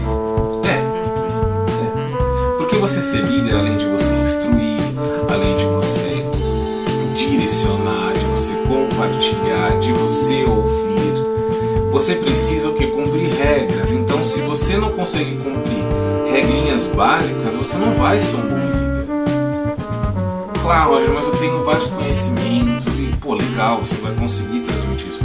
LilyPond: \new Staff \with { instrumentName = "bassoon" } { \time 4/4 \tempo 4 = 85 a,4 a2 b4 | cis'4 d'2 d4~ | d4 a2.~ | a1~ |
a1~ | a2 d2~ | d4 d'4 cis'4 d'4 | gis8 fis8 gis8 ais8 b4 fis4 | }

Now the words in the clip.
É. É. Porque você ser líder, além de você instruir, além de você direcionar, de você compartilhar, de você ouvir, você precisa o que? Cumprir regras. Então, se você não consegue cumprir regrinhas básicas, você não vai ser um bom líder. Claro, Roger, mas eu tenho vários conhecimentos e, pô, legal, você vai conseguir transmitir isso